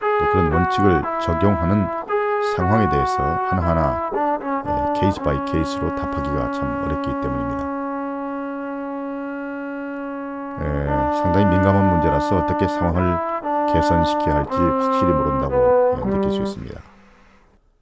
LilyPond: \new Staff \with { instrumentName = "trombone" } { \time 4/4 \tempo 4 = 116 gis'4 fis'4 e'2 | gis'4 fis'2 e'4 | d'8 cis'8 d'4 cis'2~ | cis'1~ |
cis'1~ | cis'4 d'2.~ | d'4 e'4 d'2 | c'2 b4 g4 | }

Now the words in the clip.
또 그런 원칙을 적용하는 상황에 대해서 하나하나 case by case로 답하기가 참 어렵기 때문입니다. 에, 상당히 민감한 문제라서 어떻게 상황을 개선시켜야 할지 확실히 모른다고 에, 느낄 수 있습니다.